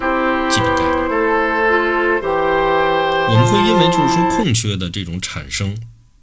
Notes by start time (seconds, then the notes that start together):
0.00 C4 E4 G4 C5
0.57 B3
1.09 A3 A4
1.69 F4
2.20 E3 G4 C5 G5
3.31 F3 F4 A5
3.89 E4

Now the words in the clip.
基本概念。我们会因为就是说空缺的这种产生